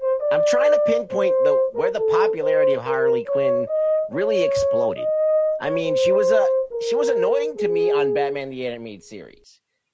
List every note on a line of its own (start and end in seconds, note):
0.00 0.19 C5
0.19 1.06 D5
1.08 1.73 C5
1.74 1.96 A#4
1.96 2.39 A4
2.40 2.83 C5
2.85 3.25 A#4
3.25 3.67 C#5
3.67 4.10 D#5
4.11 4.95 C#5
4.95 5.60 D#5
5.61 5.83 C#5
5.83 6.69 C5
6.70 7.55 A#4
7.55 8.42 G#4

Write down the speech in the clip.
I'm trying to pinpoint the where the popularity of Harley Quinn really exploded. I mean, she was a she was annoying to me on Batman the Animated Series.